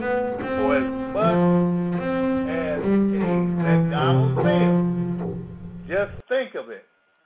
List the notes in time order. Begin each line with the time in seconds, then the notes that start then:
0.00 B3
0.42 C4
1.22 F3
1.98 C4
2.82 G3
3.22 F3
3.60 E3
3.98 C3
4.42 F3